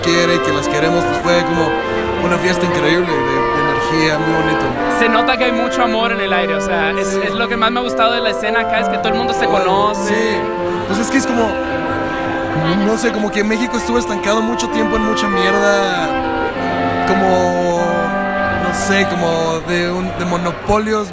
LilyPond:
<<
  \new Staff \with { instrumentName = "flute" } { \time 4/4 \tempo 4 = 98 e''4 f''4 g''4 a''4~ | a''4 ais''4.~ ais''16 g''4 f''16~ | f''8. e''4 d''2~ d''16~ | d''8. e''4 f''4 g''4 a''16~ |
a''4.~ a''16 g''2~ g''16~ | g''2 a''2~ | a''4 g''2 f''4~ | f''4 d''2. | }
  \new Staff \with { instrumentName = "oboe" } { \time 4/4 c''4. b'8 c''2~ | c''4 d''4.~ d''16 c''4 d''16~ | d''8. c''4 b'2~ b'16~ | b'8. c''2.~ c''16~ |
c''1~ | c''1 | d''2 c''8 ais'8 a'4~ | a'4 g'2. | }
  \new Staff \with { instrumentName = "clarinet" } { \time 4/4 g'4 f'4 e'4 f'4~ | f'2~ f'8. e'4 d'16~ | d'8. e'8 f'8 g'2~ g'16~ | g'4.~ g'16 a'4 g'4~ g'16~ |
g'16 f'4. e'2~ e'16~ | e'2 f'2~ | f'2 e'4 c'4~ | c'4 b2. | }
  \new Staff \with { instrumentName = "bassoon" } { \time 4/4 c'4 d'4 c'8 ais8 a8 g8 | f4 ais4.~ ais16 a4 b16~ | b8. c'4 g2~ g16~ | g8. c'8 b8 a8 g8 f8 e8 f16~ |
f16 g8 a8 f8 c'2~ c'16~ | c'2 f'4~ f'16 e'8. | d'8 c'8 ais4 c'4 f4~ | f4 g2. | }
>>